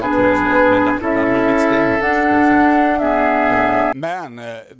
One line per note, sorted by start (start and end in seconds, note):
0.00 0.98 B3
0.00 1.00 D4
0.00 1.00 G#4
0.00 0.99 B4
1.00 2.00 C#4
1.00 1.98 E4
1.00 2.98 A4
1.00 2.01 E5
2.00 3.93 D4
2.00 3.00 D4
2.00 2.98 F#5
2.98 3.93 B3
2.98 3.93 G#4
2.98 3.93 E5